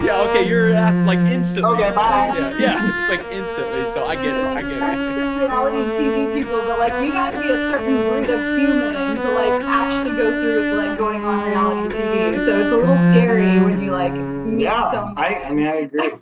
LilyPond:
\new Staff \with { instrumentName = "cello" } { \time 4/4 \tempo 4 = 131 ais4 f2. | ais8 c'8 cis'8 dis'8 f'4 ais4~ | ais4 c'4 cis'2 | a2 ais4 b8 cis'8 |
d'4 a4 d'4. cis'8 | b4 cis'4 d'2 | gis2 a4 d'4 | f4 fis4 cis2 | }